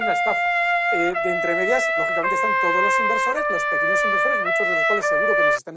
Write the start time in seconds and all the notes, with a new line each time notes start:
0.00 F5
1.14 E5
2.23 C5
3.35 D5
4.44 E5
5.02 D5